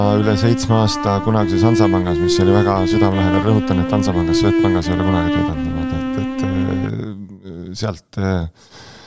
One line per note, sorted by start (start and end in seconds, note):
0.00 0.68 C4
0.68 1.37 D4
1.39 2.05 E4
2.05 2.74 F4
2.77 3.11 E4
3.12 3.44 D4
3.44 4.13 C4
4.13 4.82 E4
4.83 5.52 D4
5.52 6.89 C4